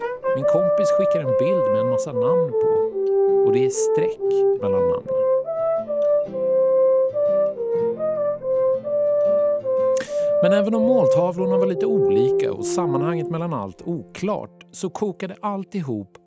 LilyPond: \new Staff \with { instrumentName = "horn" } { \time 4/4 \tempo 4 = 143 b'8 c''8 d''2 c''4~ | c''4 b'4 a'4 g'4~ | g'4 a'4 g'4 b'4 | c''4 e''4 d''4 c''4~ |
c''4 d''4 ais'4 dis''8 d''8 | c''4 d''2 c''4 | d''4. c''4. b'4 | g'2 f'2 | }